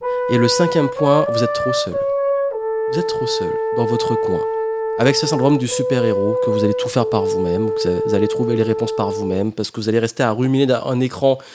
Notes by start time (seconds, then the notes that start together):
0.01 B4
0.95 C#5
1.25 D5
1.90 C#5
2.51 A4
5.68 B4
6.97 A4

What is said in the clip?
Et le cinquième point, vous êtes trop seul. Vous êtes trop seul dans votre coin. Avec ce syndrome du super-héros, que vous allez tout faire par vous-même, que vous allez trouver les réponses par vous-même, parce que vous allez rester à ruminer un écran,